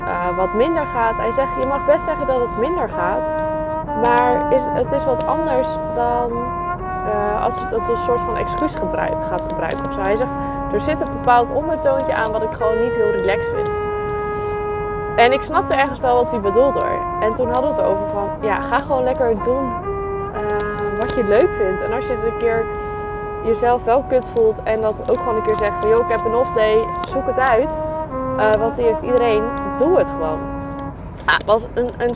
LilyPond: \new Staff \with { instrumentName = "trombone" } { \time 4/4 \tempo 4 = 62 f'2. dis'4 | d'4 dis'4. f'8 fis'4 | f'4 dis'4 cis'2 | dis'4 ais'4 gis'2 |
cis'8 dis'8 f'4 dis'4 cis'8 dis'8 | f'8 g'8 gis'2.~ | gis'8 fis'4. f'2 | fis'8 dis'8 c'8 cis'16 dis'16 cis'2 | }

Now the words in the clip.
uh, wat minder gaat. Hij zegt, je mag best zeggen dat het minder gaat, maar is, het is wat anders dan uh, als het een soort van excuus gaat gebruiken of zo. Hij zegt, er zit een bepaald ondertoontje aan wat ik gewoon niet heel relaxed vind. En ik snapte ergens wel wat hij bedoelde. En toen hadden we het over van, ja, ga gewoon lekker doen uh, wat je leuk vindt. En als je het een keer jezelf wel kut voelt en dat ook gewoon een keer zegt van joh, ik heb een off day, zoek het uit. Uh, want die heeft iedereen, doe het gewoon. Ah, het was een, een